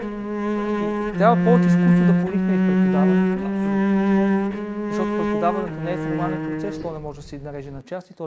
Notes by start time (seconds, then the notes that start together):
0.00 G#3
1.13 F3
2.27 F#3
3.37 G3
4.54 G#3
5.68 D#3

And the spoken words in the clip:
Да. И трябва повече изкуство да проникне и в преподаването. Абсолютно. Защото преподаването не е формален процес, то не може да се нареже на части, то